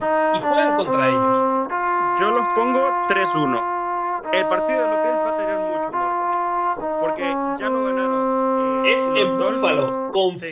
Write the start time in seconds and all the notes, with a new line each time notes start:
0.00 D#4
0.41 D4
0.85 C4
1.69 F4
4.23 D#4
5.92 F4
6.80 D#4
7.18 C#4
7.59 C4